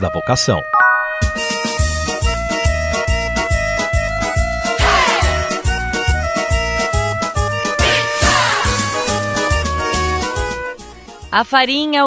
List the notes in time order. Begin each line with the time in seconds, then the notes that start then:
0.00 D#5
2.25 E5
5.66 F#5
6.22 E5
7.34 D5
8.47 C#5
9.07 D5
9.62 C#5
10.21 B4